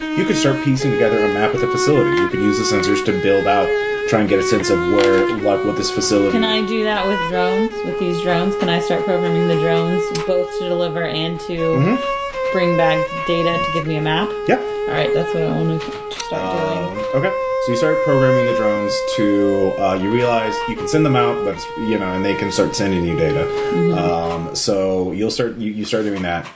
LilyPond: \new Staff \with { instrumentName = "violin" } { \time 4/4 \tempo 4 = 78 dis'4 gis'4 fis'8 f'8 fis'4 | gis'4. fis'8 f'4 fis'4~ | fis'4 b'8 a'8 gis'2~ | gis'2. cis''4 |
c''4 cis''4 gis'2~ | gis'4 ais'4 c''2~ | c''2 ais'4 gis'4 | ais'2 gis'2 | }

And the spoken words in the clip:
You could start piecing together a map of the facility. You could use the sensors to build out, try and get a sense of where, like, what this facility. Can I do that with drones? With these drones, can I start programming the drones both to deliver and to Mm-hmm. Bring back data to give me a map? Yeah. All right, that's what I want to start doing. Um, okay. So you start programming the drones to. Uh, you realize you can send them out, but it's, you know, and they can start sending you data. Mm-hmm. Um, so you'll start. You, you start doing that.